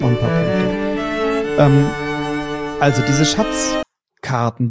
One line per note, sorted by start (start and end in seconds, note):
0.00 0.24 D3
0.00 0.23 F#4
0.00 3.83 A4
0.00 0.96 D5
0.24 0.45 E3
0.24 0.50 E4
0.45 0.69 F#3
0.45 1.20 D4
0.71 0.95 G3
0.96 1.44 A3
0.96 1.44 E5
1.20 1.43 C#4
1.43 2.88 D3
1.43 3.35 D4
1.43 2.85 F#5
2.85 3.37 D4
2.85 3.33 F5
3.35 3.83 C4
3.35 3.83 D#4
3.35 3.83 D#5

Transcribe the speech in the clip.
noch ein paar Punkte. Ähm, also diese Schatzkarten,